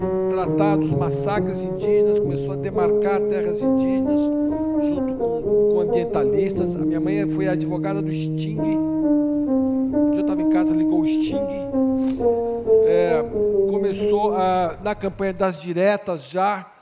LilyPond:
\new Staff \with { instrumentName = "tuba" } { \time 4/4 \tempo 4 = 133 fis4 dis4 cis4 fis4 | gis4 cis4 gis2 | c'4 d'4 dis'8 d'8 c'8 ais8 | gis4 ais8 gis8 g8 f8 dis4~ |
dis2. dis'4 | d'4 c'4 d'4 dis'4~ | dis'4 cis'4 c'4 ais4 | a4 ais8 gis8 g4 gis4 | }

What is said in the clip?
tratar dos massacres indígenas, começou a demarcar terras indígenas, junto com, com ambientalistas. A minha mãe foi advogada do Sting. Um dia eu estava em casa, ligou o Sting. É, começou a, na campanha das diretas já,